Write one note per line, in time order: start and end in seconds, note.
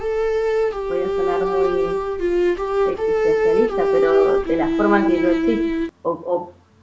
0.00 0.72 A4
0.72 2.19 G4
2.19 2.56 F4
2.57 2.94 G4
2.97 3.69 A4
3.69 4.43 G4
4.45 5.89 E4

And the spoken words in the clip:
voy a sonar muy existencialista, pero de la forma en que yo existo o,